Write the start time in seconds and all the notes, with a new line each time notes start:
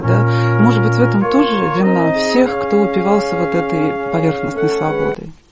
0.00 A#2 C#4 F4 A#4
1.20 A#3 F4 A#4 C#5
1.82 C4 D#4 D#5
2.13 G#4
2.44 C#4 F5
4.54 A3 A4 F#5
4.86 G#3 B4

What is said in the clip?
Да? Может быть, в этом тоже вина всех, кто упивался вот этой поверхностной свободой?